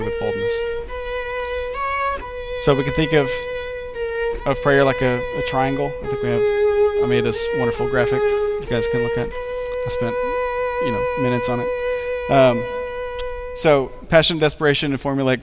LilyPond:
\new Staff \with { instrumentName = "viola" } { \time 4/4 \tempo 4 = 137 ais'2 b'2 | cis''4 b'2.~ | b'4 ais'4 b'2~ | b'4.~ b'16 gis'2~ gis'16~ |
gis'8. ais'4 gis'2 ais'16~ | ais'4~ ais'16 b'2~ b'8.~ | b'1~ | b'1 | }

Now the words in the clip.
with boldness. So we can think of, of prayer like a, a triangle. I think we have, I made this wonderful graphic you guys can look at. I spent, you know, minutes on it. Um, so, passion, desperation, and formulaic